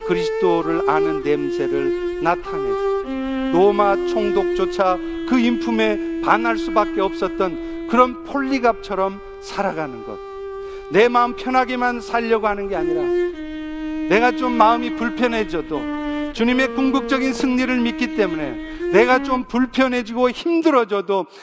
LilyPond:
\new Staff \with { instrumentName = "viola" } { \time 4/4 \tempo 4 = 99 a'4 g'4 f'2 | g'4 c'4 f'2 | e'1~ | e'4.~ e'16 g'2~ g'16~ |
g'1~ | g'4 f'4 dis'2~ | dis'2 d'4 ais4~ | ais4 dis'2 f'8 cis'8 | }